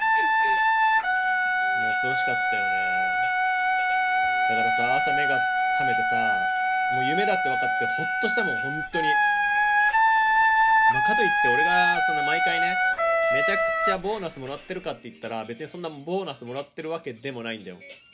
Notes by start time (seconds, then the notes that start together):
0.00 A5
1.03 F#5
8.92 G#5
9.92 A5
10.93 G#5
11.94 F#5
12.97 E5